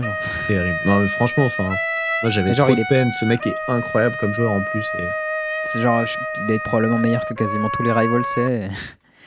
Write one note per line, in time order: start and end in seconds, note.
0.01 1.69 D#5
1.69 2.24 E5
2.24 3.38 F#5
3.39 7.35 D#5
7.36 8.48 C#5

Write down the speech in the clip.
Genre. Terrible. Non, mais franchement, enfin, moi j'avais trop il de est- peine. Ce mec est incroyable comme joueur en plus. Et... C'est genre, je- il doit être probablement meilleur que quasiment tous les rivals, c'est.